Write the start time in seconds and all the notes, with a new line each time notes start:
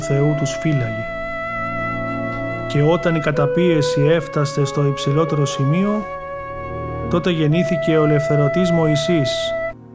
0.00 E5
3.32 B4
4.17 C#5
7.50 E5